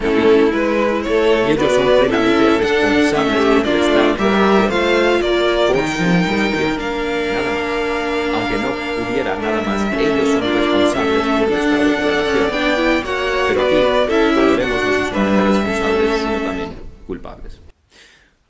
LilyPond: <<
  \new Staff \with { instrumentName = "violin" } { \time 4/4 \tempo 4 = 115 a'4 b'4 cis''4 d''4 | e''4 fis''4 e''4 d''4 | e''4 f''4 d''4 g''4~ | g''4 f''2.~ |
f''2 e''2 | d''4 e''4 fis''2 | g''4 fis''4 d''4 e''4 | fis''4 e''2. | }
  \new Staff \with { instrumentName = "violin" } { \time 4/4 e'2 a'4 b'4 | a'2~ a'8 g'8 f'4 | ais'4 c''4 ais'2~ | ais'1~ |
ais'2. a'4 | f'4 a'2 d''4~ | d''4 cis''4 b'4 a'8 g'8 | fis'4 b'4 a'2 | }
  \new Staff \with { instrumentName = "viola" } { \time 4/4 cis'4 e'2 fis'4 | e'4 d'4 cis'4 d'4 | g'4 f'2 dis'4~ | dis'4 d'2.~ |
d'2. cis'4 | d'4 cis'4 d'4 a'4 | d'8 e'8 fis'2 e'4 | d'2 cis'2 | }
  \new Staff \with { instrumentName = "cello" } { \time 4/4 a4 gis4 a4 b4 | cis'4 d'4 a4 ais8 a8 | g4 a4 ais4 dis8 f8 | g8 dis8 ais2.~ |
ais2 a8 g8 a8 ais8~ | ais4 a4 d'4. cis'8 | b4 ais4 b4 cis'4 | d'4 g4 a2 | }
>>